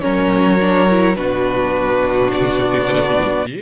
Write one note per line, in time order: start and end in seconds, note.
0.00 1.16 F#3
0.00 0.58 C#4
0.00 1.17 A#4
0.00 1.15 C#5
0.60 0.88 D4
0.89 1.15 E4
1.15 2.31 B2
1.15 3.46 D4
1.15 3.47 F#4
1.15 2.31 B4
2.32 3.47 B3
2.32 3.47 D5